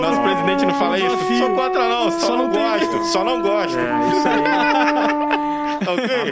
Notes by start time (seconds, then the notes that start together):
0.00 C#4
0.97 F#4
1.95 E4
3.87 D4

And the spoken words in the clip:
Nosso bom, presidente bom, não bom. fala Foi um isso. desafio. Sou contra, não. Só, Só não, não gosto. Só não gosto. É, isso aí. Ok?